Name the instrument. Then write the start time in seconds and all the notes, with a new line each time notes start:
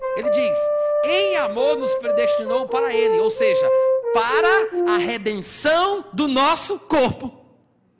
horn
0.00 C5
0.23 D5
1.57 A#4
1.79 C5
2.04 D5
2.45 C5
2.69 A#4
2.91 A4
3.36 C5
4.03 A#4
4.29 A4
4.72 F4